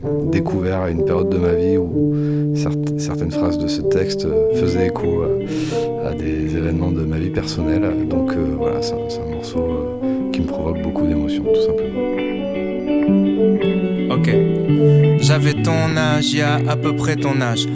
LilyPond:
\new Staff \with { instrumentName = "tuba" } { \time 4/4 \tempo 4 = 126 d8 e8 fis4 g4 a4 | d2. d'4 | g4 a4 ais8 gis8 g8 dis8 | ais4 dis2. |
dis'4 c'4 ais2 | b4 c'4 cis'4 d'4 | a4 b4 cis'4 d'4 | a8 g8 fis4 g4 a4 | }